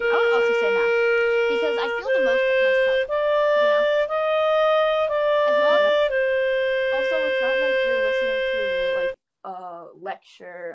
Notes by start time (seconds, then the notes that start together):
0.00 A#4
2.04 C5
3.07 D5
4.07 D#5
5.08 D5
6.09 C5